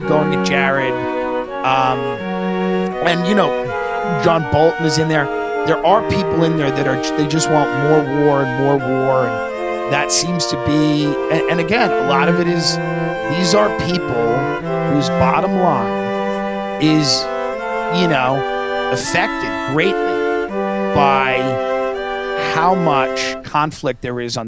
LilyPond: <<
  \new Staff \with { instrumentName = "clarinet" } { \time 4/4 \tempo 4 = 82 ais'4 b'4 cis''2 | dis''4 f''4 fis''4 f''4 | dis''2 f''4 g''4 | f''4 dis''4 d''4 c''4 |
f''4 g''2 f''4 | e''4 d''2 e''4 | f''4 g''4 a''4 f''4 | d''4 e''4 g''4 e''4 | }
  \new Staff \with { instrumentName = "violin" } { \time 4/4 fis'2~ fis'8 gis'8 ais'4 | b'2 ais'4 gis'4 | g'4 ais'2. | c''2 ais'4 g'4 |
a'4 c''2~ c''8 b'8 | c''4 b'2 c''4~ | c''4 d''4 e''4 a'4 | b'4 c''4 d''4 c''4 | }
  \new Staff \with { instrumentName = "saxophone" } { \time 4/4 cis'4 dis'4 cis'4 fis'4~ | fis'4 gis'4 d'8 dis'4 d'8 | dis'4 g'4 f'4 dis'4 | c'4 f'2 e'4 |
f'2 e'4 f'4 | g'1 | a'4 g'4 e'4 f'4 | g'1 | }
  \new Staff \with { instrumentName = "cello" } { \time 4/4 fis4 b4 ais4 fis4 | b4 ais8 gis8 ais2 | dis4 dis'4 d'4 dis'4 | a2 ais2 |
a8 f8 e4 a4 d4 | e8 f8 g2 c'8 b8 | a4 b4 cis'4 d'4 | g4 c'4 b4 c'4 | }
>>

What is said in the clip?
going at Jared, um, and you know, John Bolton is in there. There are people in there that are they just want more war and more war, and that seems to be. And, and again, a lot of it is these are people whose bottom line is, you know, affected greatly by how much conflict there is on